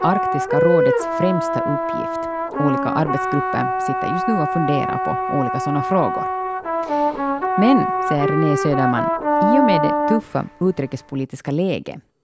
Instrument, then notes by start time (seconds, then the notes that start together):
trombone
0.00 F#4
0.49 B4
0.99 E4
2.54 C#4
3.07 F#4
6.64 E4
6.87 D4
7.16 C#4
7.41 F#4
8.19 G4
8.72 F#4
8.94 E4
9.20 D4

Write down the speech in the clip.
Arktiska rådets främsta uppgift. Olika arbetsgrupper sitter just nu och funderar på olika sådana frågor. Men, säger René Söderman, i och med det tuffa utrikespolitiska läget